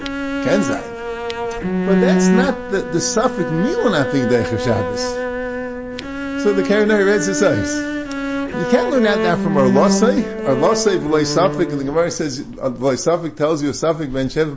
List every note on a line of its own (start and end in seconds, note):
0.00 0.77 C#4
0.77 1.61 A#3
1.63 2.46 F#3
2.47 6.01 B3
6.02 6.85 C#4
6.86 8.06 D4
8.06 8.47 C#4
8.52 8.93 B3
8.93 9.33 A3
9.33 10.16 G3
10.19 11.02 A3
11.02 11.85 D3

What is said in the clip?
Kenzain. But that's not the, the Safek Milah not being Deich Shabbos. So the Karanari reads this ice. You can't learn that now from our losai. Our losai v'lei safik, and the Gemara says v'lei safik tells you safik ben shev